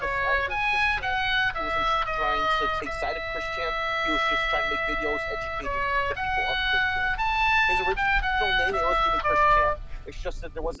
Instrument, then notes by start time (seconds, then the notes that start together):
oboe
0.00 C#5
0.49 G#5
1.02 F#5
1.54 E5
2.05 D#5
2.85 E5
5.63 C#5
6.15 F#5
7.17 A5
7.96 G5
8.22 F#5
8.72 E5
9.23 D5